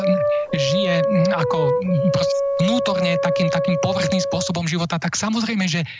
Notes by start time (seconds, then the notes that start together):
0.00 D5
0.48 C#5
1.38 B4
1.85 C#5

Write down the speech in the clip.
žije ako proste vnútorne takým, takým povrchným spôsobom života, tak samozrejme, že